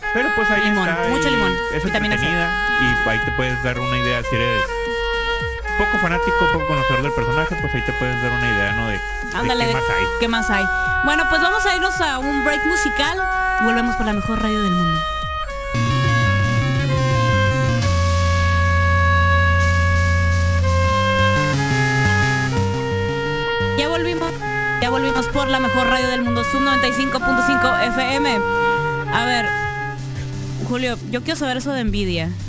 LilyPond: \new Staff \with { instrumentName = "oboe" } { \time 4/4 \tempo 4 = 64 gis'4 ais'4 gis'2 | cis''8 c''8 ais'4 gis'8 ais'8 c''8 ais'8 | gis'2 ais'4 fis'4~ | fis'4 gis'4 fis'4 dis''4~ |
dis''8 cis''4. c''4 cis''4~ | cis''2 c''4 gis'4 | ais'2 gis'8 ais'8 c''4 | cis''4 f'4 ais'4 gis'4 | }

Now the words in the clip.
Pero pues ahí Limón, está. mucho y limón, Es vitamina C. entretenida y ahí te puedes dar una idea si eres poco fanático, poco conocedor del personaje, pues ahí te puedes dar una idea, ¿no? De, de Ándale. qué más hay. ¿Qué más hay? Bueno, pues vamos a irnos a un break musical y volvemos por la mejor radio del mundo. Ya volvimos. Ya volvimos por la mejor radio del mundo, Sub 95.5 FM. A ver, Julio, yo quiero saber eso de Nvidia.